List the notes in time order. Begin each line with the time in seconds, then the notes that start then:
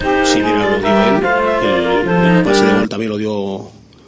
0.00 C4 D#4 G4 C5
0.19 A#3
0.39 G#3 G#4
0.60 F4 D5
0.80 G3 G4 A#4 E5
1.21 A3 F4 C5 F5
1.45 E5
1.62 A#3 D5
1.84 A#4
2.04 F3 A4 C5
2.24 D#4
2.43 G3 D4 G4 A#4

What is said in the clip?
Sivera, lo dio él, el, el pase de gol también lo dio